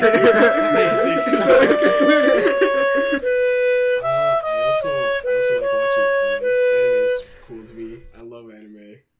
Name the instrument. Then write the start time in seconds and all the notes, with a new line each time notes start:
clarinet
0.00 E5
1.64 D5
2.40 C#5
3.21 B4
4.01 E5
4.41 D#5
4.81 C#5
5.23 B4
5.61 C#5
6.41 B4